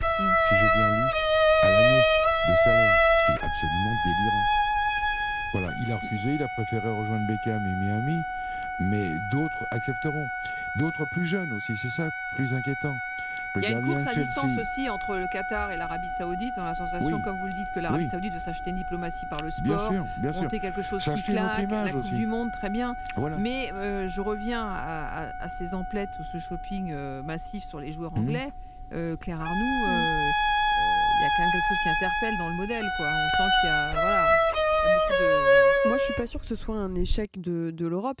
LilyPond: \new Staff \with { instrumentName = "violin" } { \time 4/4 \tempo 4 = 53 e''4 dis''4 e''4 gis''4~ | gis''4 fis''2.~ | fis''1~ | fis''1~ |
fis''1~ | fis''1~ | fis''2 gis''2~ | gis''4 fis''4 e''8 dis''8 cis''4 | }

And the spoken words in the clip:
hmm. si j'ai bien lu, à l'année de salaire, ce qui est absolument délirant. Voilà, il a refusé, il a préféré rejoindre Beckham et Miami, mais d'autres accepteront. D'autres plus jeunes aussi, c'est ça plus inquiétant. il y a une course à distance aussi entre le Qatar et l'Arabie Saoudite. On a la sensation, comme vous le dites, que l'Arabie Saoudite veut s'acheter une diplomatie par le sport, bien sûr, bien monter quelque chose qui claque, la Coupe du Monde, très bien. Mais euh, je reviens à, ces emplettes ou ce shopping euh, massif sur les joueurs mhm. anglais. Euh, Claire Arnoux, mhm. il y a quand même quelque chose qui interpelle dans le modèle. Quoi. On sent qu'il y a... Voilà, il y a beaucoup de. Moi, je suis pas sûre que ce soit un échec de, de l'Europe.